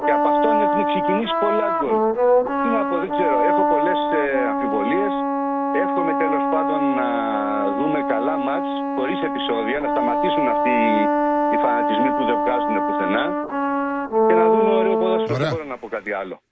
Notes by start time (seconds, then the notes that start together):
0.00 D4
1.23 E4
1.85 A3
2.14 B3
2.47 C#4
3.08 D4
4.29 C#4
9.80 D4
13.50 C#4
14.09 A3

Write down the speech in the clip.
Και από αυτόν έχουν ξεκινήσει πολλά γκολ. Τι να πω, δεν ξέρω. Έχω πολλές ε, αμφιβολίες. Εύχομαι τέλος πάντων να δούμε καλά μάτς χωρίς επεισόδια, να σταματήσουν αυτοί οι φανατισμοί που δεν βγάζουν πουθενά και να δούμε ωραίο ποδόσφαιρο. Δεν μπορώ να πω κάτι άλλο.